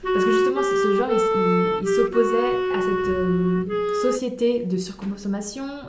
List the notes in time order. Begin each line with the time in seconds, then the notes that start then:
0.03 F#4
0.53 G4
1.06 A4
1.83 G4
2.10 F#4
3.66 G#4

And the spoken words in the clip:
Parce que justement, ce genre, il, il- il s'opposait à cette euh, société de surconsommation,